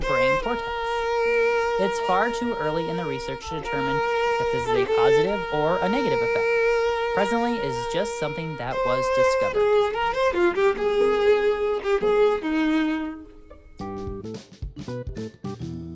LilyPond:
\new Staff \with { instrumentName = "violin" } { \time 4/4 \tempo 4 = 145 c''4 ais'2.~ | ais'1~ | ais'16 a'8 ais'2~ ais'8 a'16 g'16 a'16~ | a'8. ais'2.~ ais'16~ |
ais'1~ | ais'4 c''2 gis'4 | ais'8 c''8 f'8 g'8 gis'2~ | gis'8 g'8 gis'4 dis'2 | }